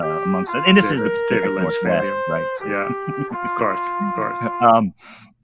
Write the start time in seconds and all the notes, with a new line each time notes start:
0.01 G4
0.47 F4
0.95 A#4
1.88 C5
2.60 G4
3.32 F4